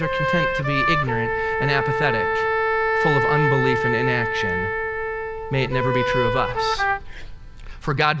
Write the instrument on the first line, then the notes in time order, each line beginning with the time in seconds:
oboe
0.00 C5
0.63 D5
1.06 A4
5.70 B4
6.55 A4
6.77 G4